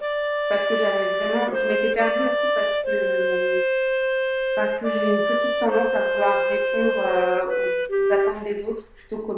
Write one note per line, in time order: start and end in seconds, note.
0.00 1.51 D5
1.51 1.95 C5
1.97 2.84 D5
2.84 4.81 C5
4.82 5.68 D5
5.68 7.43 C5
7.47 7.89 B4
7.89 8.33 G4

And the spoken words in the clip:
Parce que j'avais vraiment. Je m'étais perdue aussi parce que. Parce que j'ai une petite tendance à vouloir répondre aux, attentes des autres plutôt qu'aux